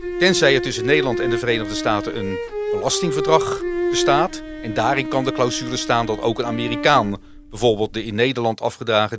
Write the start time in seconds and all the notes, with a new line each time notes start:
0.00 F4
0.73 F#4
1.07 F4
1.45 D#4
2.14 A#4
2.49 G#4
2.88 G4
3.59 F4
4.27 D#4
6.43 D4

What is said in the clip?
tenzij er tussen Nederland en de Verenigde Staten een belastingverdrag bestaat. En daarin kan de clausule staan dat ook een Amerikaan bijvoorbeeld de in Nederland afgedragen